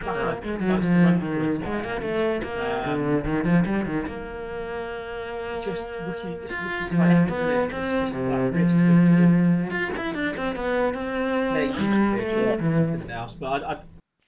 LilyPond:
\new Staff \with { instrumentName = "cello" } { \time 4/4 \tempo 4 = 148 ais4 gis8 fis8 f4 dis4 | gis8 ais8 a4 ais4 d4 | dis8 f8 g8 dis8 ais2~ | ais1 |
f'4 f4 b4 c'4 | c4 f2. | f'8 e'8 d'8 c'8 b4 c'4~ | c'4 g4 a4 e4 | }